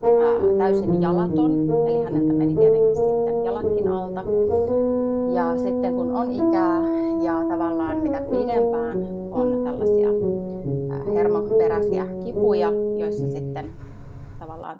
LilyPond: \new Staff \with { instrumentName = "tuba" } { \time 4/4 \tempo 4 = 141 ais4 g4 f4 dis4 | ais4 dis4 a4 ais4~ | ais8 gis8 fis4 gis8 ais8 b4~ | b2. e'4~ |
e'2~ e'8 dis'8 cis'8 b8 | ais4 fis4 b4 gis4 | fis4 cis4 gis4 a8 gis8 | fis4 gis2 cis4 | }